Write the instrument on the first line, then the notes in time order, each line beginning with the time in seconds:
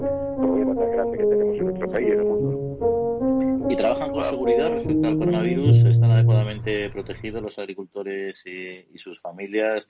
tuba
0.00 C#4
0.36 C4
0.76 A#3
1.16 G#3
1.58 F#3
2.02 G#3
2.39 C#3
2.81 A#3
3.19 C4
3.62 C#4
4.44 A#3
4.84 D#3
5.21 F3
5.64 A#2